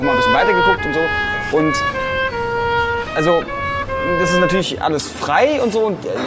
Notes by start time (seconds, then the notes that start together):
0.02 B4
0.38 A#4
0.77 G#4
1.55 C#5
1.93 C5
2.31 A#4
3.06 D#5
3.46 C#5
3.87 C5